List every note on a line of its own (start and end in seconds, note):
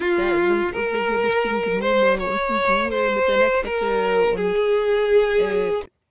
0.00 0.72 F4
0.73 1.80 A#4
1.80 2.17 C5
2.19 2.90 C#5
2.90 3.63 C5
3.65 4.36 A#4
4.36 5.82 G#4